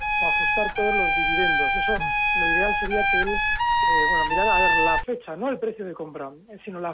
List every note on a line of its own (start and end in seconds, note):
0.00 0.71 G#5
0.75 1.99 G5
1.99 2.89 G#5
2.90 3.25 G5
3.26 3.58 G#5
3.58 4.29 A#5
4.29 5.01 A5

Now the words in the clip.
o ajustar todos los dividendos. Eso, mm. lo ideal sería que él, eh, bueno, mirara a ver la fecha, no el precio de compra, eh, sino la